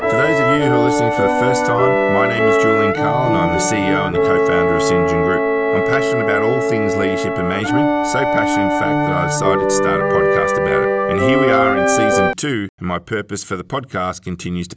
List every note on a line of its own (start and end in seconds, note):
0.00 0.57 C#4
0.00 0.58 E4
0.00 1.17 A4
0.00 0.59 E5
0.57 1.16 D4
0.57 2.35 D4
0.57 1.77 F#5
1.16 1.75 B3
1.16 2.34 B4
1.77 2.35 G3
1.77 2.94 E5
2.34 2.94 A3
2.34 2.95 C#4
2.34 9.40 A4
2.94 3.24 D3
2.94 4.12 D4
2.94 4.12 F#5
3.25 3.52 E3
3.52 3.81 F#3
3.81 4.10 D3
4.11 7.64 A3
4.11 7.64 C#4
4.11 7.62 E5
7.62 9.99 D4
7.62 8.81 D4
7.62 9.38 F#5
8.81 9.40 D3
9.41 11.18 G3
9.41 11.18 B4
9.41 11.17 D5
9.99 12.33 G4
11.17 12.07 C4
11.17 11.73 C5
11.17 11.46 E5
11.46 11.75 F5
11.73 12.32 D5
11.73 12.33 G5
12.09 12.33 B3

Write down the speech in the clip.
For those of you who are listening for the first time, my name is Julian Carl, and I'm the CEO and the co founder of Synergen Group. I'm passionate about all things leadership and management, so passionate, in fact, that I decided to start a podcast about it. And here we are in season two, and my purpose for the podcast continues to